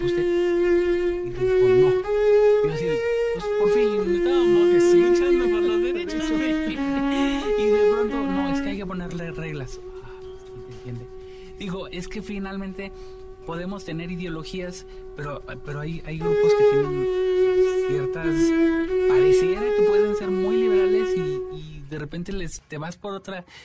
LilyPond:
\new Staff \with { instrumentName = "viola" } { \time 4/4 \tempo 4 = 89 f'2 fis'4 gis'4 | ais'4 gis'4 f'2~ | f'4 dis'4 cis'4 gis'4 | cis'4 fis'2.~ |
fis'1~ | fis'1 | gis'4 fis'2 e'4 | fis'4 gis'4 fis'2 | }